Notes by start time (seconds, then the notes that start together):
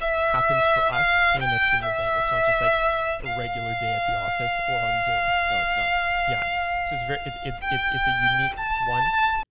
0.00 E5
0.92 F5
1.40 G5
1.81 E5
3.24 F5
7.60 G5
8.57 A5